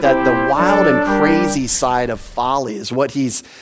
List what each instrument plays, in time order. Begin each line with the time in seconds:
0.00 bassoon C3, clarinet E4, oboe G4, flute C5
0.53 bassoon F#3, clarinet D4, oboe A4, flute D5
1.05 bassoon G3, oboe G4, flute A#4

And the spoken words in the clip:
That the wild and crazy side of folly is what he's